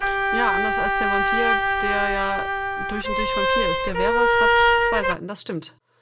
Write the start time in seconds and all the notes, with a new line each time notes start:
0.00 G4
3.04 C5
3.93 A#4
5.02 C5